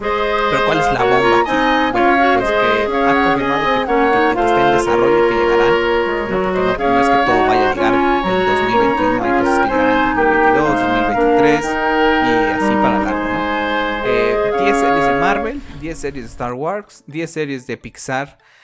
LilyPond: <<
  \new Staff \with { instrumentName = "flute" } { \time 4/4 \tempo 4 = 124 dis''4. f''8 fis''8 ais''8 gis''4 | f''4 dis''4 f''8 fis''8 gis''4 | fis''4 f''4 cis''2~ | cis''4. dis''8 f''4 fis''4 |
gis''4 ais''2 f''8 g''8 | gis''4 g''4 f''2 | g''2 ais''4 gis''4~ | gis''4 dis''4 f''2 | }
  \new Staff \with { instrumentName = "oboe" } { \time 4/4 c''2 cis''4 dis''4 | cis''4 c''4 cis''4 dis''4 | cis''4 c''4 ais'2~ | ais'4. c''8 cis''4. c''8 |
cis''2. gis'8 ais'8 | c''4 g'4 c''4 ais'4~ | ais'2. c''4~ | c''2 cis''2 | }
  \new Staff \with { instrumentName = "clarinet" } { \time 4/4 gis'2 fis'8 f'8 dis'4 | f'8 fis'8 gis'2. | cis'8 dis'8 f'2.~ | f'4 fis'4 gis'4 fis'4 |
f'4 fis'4 cis'8 dis'8 f'4 | dis'2. d'4 | dis'1~ | dis'4 gis'2. | }
  \new Staff \with { instrumentName = "bassoon" } { \time 4/4 gis2 ais4 c'4 | cis'4 gis4 cis'4. c'8 | ais4 a4 ais2~ | ais8 gis8 fis4 cis'4 dis'4 |
cis'4 fis8 gis8 ais8 b8 cis'4 | c'4 ais4 gis4 ais4 | dis2 g4 gis4~ | gis2 cis'2 | }
>>